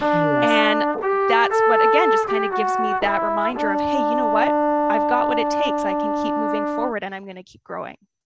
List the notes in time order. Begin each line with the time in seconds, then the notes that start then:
0.00 D4
1.02 G4
1.50 A4
2.27 G4
2.51 F#4
3.04 E4
3.55 D4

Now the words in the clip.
Yes. And that's what, again, just kind of gives me that reminder of, hey, you know what? I've got what it takes. I can keep moving forward and I'm going to keep growing.